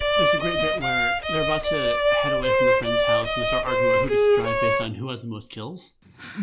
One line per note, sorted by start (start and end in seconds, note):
0.00 0.39 D5
0.39 0.80 D#5
0.81 1.21 F5
1.22 1.63 D#5
1.63 2.42 D5
2.42 2.82 C5
2.83 3.23 D5
3.24 3.65 D#5
3.66 4.07 C5
4.08 4.44 G#4
4.44 4.84 C#5